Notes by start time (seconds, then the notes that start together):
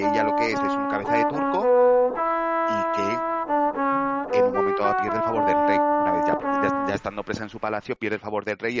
0.00 D4
0.50 C#4
1.06 D4
1.33 C#4
1.59 B3
2.16 E4
3.47 D4
3.75 C#4
4.29 B3
4.53 G4
4.83 F#4
5.07 E4
5.34 D4
6.41 C#4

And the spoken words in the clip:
Ella lo que es es un cabeza de turco y que mm. en un momento pierde el favor del rey. Una vez ya, ya, estando presa en su palacio, pierde el favor del rey y